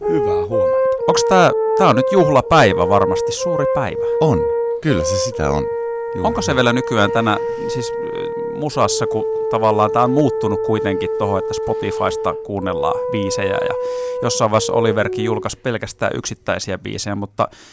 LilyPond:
\new Staff \with { instrumentName = "horn" } { \time 4/4 \tempo 4 = 124 gis'4 c''4 ais'4 a'4 | c''4 ais'2 c''4 | ais'2 c''4 ais'4~ | ais'1~ |
ais'2 a'2~ | a'1~ | a'2 b'2~ | b'2 ais'4 fis'4 | }